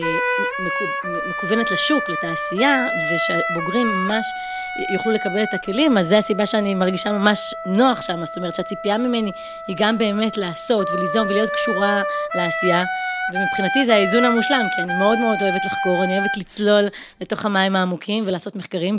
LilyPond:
\new Staff \with { instrumentName = "trumpet" } { \time 4/4 \tempo 4 = 117 b'4 cis''4 d''2~ | d''4 e''2 cis''4 | fis''2. e''4~ | e''1~ |
e''1~ | e''4 d''2. | e''4 fis''4 g''4 e''4 | fis''4 g''2. | }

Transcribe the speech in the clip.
מקו- מקוונת לשוק, לתעשייה, ושהבוגרים ממש יוכלו לקבל את הכלים, אז זו הסיבה שאני מרגישה ממש נוח שם. זאת אומרת שהציפייה ממני היא גם באמת לעשות וליזום ולהיות קשורה לעשייה. ומבחינתי זה האיזון המושלם, כי אני מאוד מאוד אוהבת לחקור, אני אוהבת לצלול לתוך המים העמוקים ולעשות מחקרים.